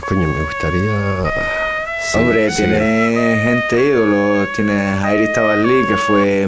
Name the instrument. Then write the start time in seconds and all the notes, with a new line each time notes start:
trumpet
0.01 C#5
1.24 D#5
1.86 E5
2.47 F#5
2.79 E5
3.15 D#5
3.76 C#5
5.03 D#5
5.63 C#5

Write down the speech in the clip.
coño, me gustaría. Hombre, tiene gente ídolo. Tienes a Iris Tabalí, que fue